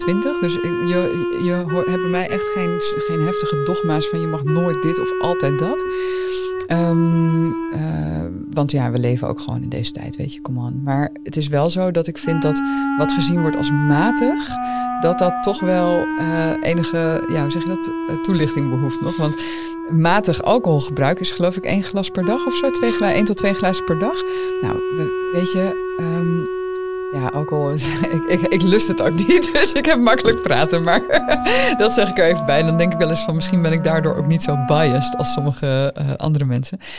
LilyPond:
\new Staff \with { instrumentName = "clarinet" } { \time 4/4 \tempo 4 = 54 f'4. fis'8 gis'2 | fis'2 e'4 d'4~ | d'2. cis'4 | d'4 b4 dis'4 e'4~ |
e'2 fis'2 | f'4 fis'2.~ | fis'4 e'2 fis'4 | b4 a4 fis4 b4 | }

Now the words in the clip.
80-20, dus ik, je, je hebt bij mij echt geen, geen heftige dogma's van je mag nooit dit of altijd dat. Um, uh, want ja, we leven ook gewoon in deze tijd, weet je, come on. Maar het is wel zo dat ik vind dat wat gezien wordt als matig, dat dat toch wel uh, enige, ja, hoe zeg je dat, uh, toelichting behoeft nog. Want matig alcoholgebruik is geloof ik één glas per dag of zo, twee gla één tot twee glazen per dag. Nou, we, weet je, um, ja, alcohol, ik, ik, ik, lust het ook niet, dus ik heb makkelijk praten. Maar dat zeg ik er even bij. En dan denk ik wel eens van, misschien ben ik daardoor ook niet zo biased als sommige uh, andere mensen.